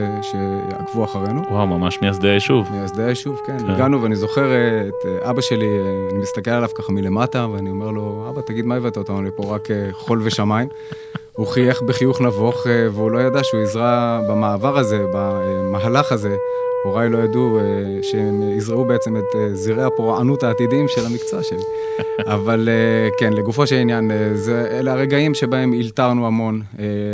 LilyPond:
\new Staff \with { instrumentName = "horn" } { \time 4/4 \tempo 4 = 74 g'1 | gis'4 a'4 b'2 | a'1~ | a'2 b'2 |
c''4 d''4 c''2 | b'4 a'4 g'4 c''8 b'8 | a'4 b'4 a'2 | b'4 a'2. | }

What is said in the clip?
שעקבו אחרינו. וואו, ממש מייסדי היישוב. מייסדי היישוב, כן. כן. הגענו, ואני זוכר את אבא שלי, אני מסתכל עליו ככה מלמטה, ואני אומר לו, אבא, תגיד, מה הבאת אותנו לפה? רק חול ושמיים. הוא חייך בחיוך נבוך, והוא לא ידע שהוא יזרע במעבר הזה, במהלך הזה, הוריי לא ידעו אה, שהם יזרעו בעצם את אה, זרעי הפורענות העתידיים של המקצוע שלי. אבל אה, כן, לגופו של עניין, אה, זה, אלה הרגעים שבהם אילתרנו המון. אה,